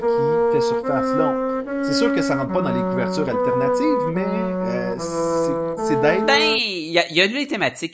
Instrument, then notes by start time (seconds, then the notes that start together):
bassoon
0.00 A#3
0.82 C4
1.65 C#4
2.47 F#3
3.30 B3
4.14 F#3
4.96 E3
5.76 A3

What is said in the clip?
qui fait surface. Là, on- c'est sûr que ça rentre pas dans les couvertures alternatives, mais euh, c'est d'être Ben, il y a, il y a eu les thématiques.